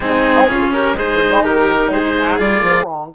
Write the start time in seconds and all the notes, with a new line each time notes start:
0.00 G#3 C4 D#4 G#4
0.47 C#3 C#4 F4
0.72 G4 A#4
0.93 G#3 D#4 G#4 C5
1.43 D#3 G4 A#4
1.89 G#3 G#4 C5
2.38 G3 F4 D5
2.62 F3